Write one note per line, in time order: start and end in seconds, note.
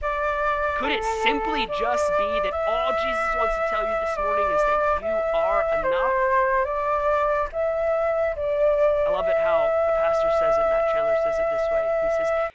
0.01 0.83 D5
0.83 1.66 A4
1.68 2.51 D5
2.51 4.16 E5
4.16 4.99 D5
5.02 5.83 E5
5.83 6.64 C5
6.64 7.48 D5
7.52 8.35 E5
8.36 9.17 D5
9.17 12.50 E5